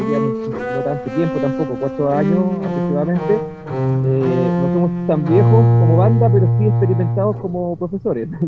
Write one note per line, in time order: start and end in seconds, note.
0.00 0.53 A3
0.58 1.05 B3
1.05 2.11 C4
2.12 2.64 G3
2.64 3.16 F3
3.16 3.69 D#3
3.70 4.22 C3
4.23 5.28 F3
5.28 7.38 A#2